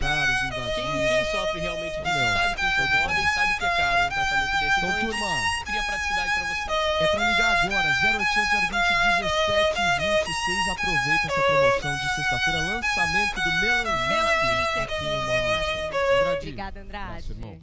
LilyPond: \new Staff \with { instrumentName = "violin" } { \time 4/4 \tempo 4 = 117 fis''4 dis''2. | f''4 g''4 gis''4 f''4 | g''2 ais''4 gis''4~ | gis''4 dis''4 f''4 g''4 |
gis''4 f''4 dis''4 f''8 dis''8 | ais''4 gis''4 cis''4 fis''4~ | fis''4 gis''4 fis''4 e''4~ | e''4 dis''2 cis''4 | }